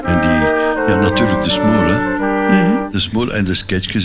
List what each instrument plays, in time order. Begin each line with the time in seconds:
0.00 bassoon C4, clarinet D#4, oboe G4, flute D#5
0.39 bassoon A#3
0.75 bassoon A3, oboe F#4, flute C5
1.10 bassoon G3, oboe G4
1.45 bassoon F#3, clarinet D4, oboe A4, flute D5
2.04 flute C5
2.17 bassoon G3, oboe G4, flute A#4